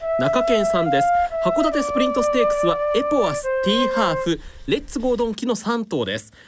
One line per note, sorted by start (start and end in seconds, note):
0.00 0.84 E5
0.84 1.27 F5
1.30 1.72 E5
1.72 3.43 D5
3.43 4.30 C5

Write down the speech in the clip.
中堅さんです。函館スプリントステークスはエポワスティーハーフレッツゴードンキの3頭です。